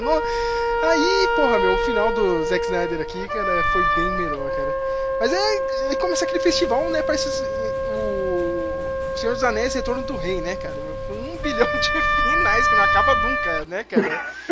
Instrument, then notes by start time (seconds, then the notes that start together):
oboe
0.00 A#4
3.28 D5
4.37 C5
11.42 D5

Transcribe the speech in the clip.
Não... Aí, porra, meu, o final do Zack Snyder aqui, cara, foi bem melhor, cara. Mas é, é começa aquele festival, né? Parece o Senhor dos Anéis Retorno do Rei, né, cara? Um bilhão de finais que não acaba nunca, né, cara?